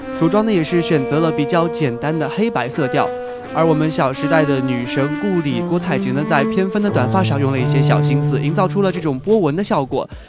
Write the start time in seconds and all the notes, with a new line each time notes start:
0.00 C4
0.67 A#3
2.76 B3
3.45 C4
4.14 C#4
4.83 D4
5.49 F3
5.86 G3
6.19 A3
6.90 A2
7.57 D3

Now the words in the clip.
着装呢，也是选择了比较简单的黑白色调。而我们《小时代》的女神顾里郭采洁呢，在偏分的短发上用了一些小心思，营造出了这种波纹的效果。